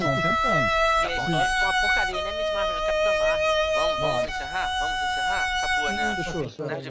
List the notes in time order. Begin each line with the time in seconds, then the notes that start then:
0.00 E5
1.09 F#5
2.12 D#5
4.28 F#5